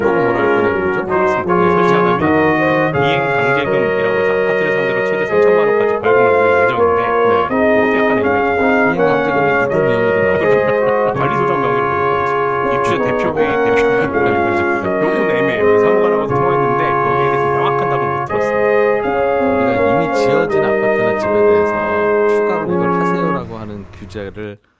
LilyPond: <<
  \new Staff \with { instrumentName = "trumpet" } { \time 4/4 \tempo 4 = 82 ais'4. c''8 cis''4 dis''4 | f''4 dis''2.~ | dis''16 f''4 cis''4 dis''4 f''8.~ | f''16 fis''8 f''8 dis''2 cis''8.~ |
cis''2~ cis''16 fis''4 f''8.~ | f''16 dis''2 cis''4.~ cis''16~ | cis''4 dis''4 f''2 | dis''4 c''2 cis''4 | }
  \new Staff \with { instrumentName = "horn" } { \time 4/4 f'4 fis'4 gis'4 ais'8 c''8 | cis''2.~ cis''16 c''8 ais'16~ | ais'16 c''4 ais'4 gis'4.~ gis'16~ | gis'16 cis''2 c''4 gis'8.~ |
gis'2~ gis'16 ais'4 f'8.~ | f'16 ais'4 gis'2~ gis'8.~ | gis'4 c''4 cis''4. c''8 | ais'4 gis'2. | }
  \new Staff \with { instrumentName = "trombone" } { \time 4/4 cis'4. dis'8 f'4 fis'4 | gis'4 ais'2~ ais'16 gis'8.~ | gis'16 f'2 dis'4 cis'8 dis'16~ | dis'16 cis'4 ais'4 gis'8 fis'8 f'8.~ |
f'4.~ f'16 dis'8 cis'4.~ cis'16~ | cis'4~ cis'16 c'4 f'4.~ f'16~ | f'4 gis'2 cis'4 | dis'2. cis'4 | }
  \new Staff \with { instrumentName = "tuba" } { \time 4/4 ais8 gis8 fis4 f4 dis4 | cis4 fis2~ fis16 gis8.~ | gis16 a4 ais4 c'4 cis'8 c'16~ | c'16 ais8 gis8 fis4 gis4 cis8.~ |
cis4~ cis16 cis'8 b8 ais4 gis8.~ | gis16 fis4 gis4 cis4.~ cis16~ | cis4 gis4 cis'8 c'8 ais8 gis8 | g4 gis2 f4 | }
>>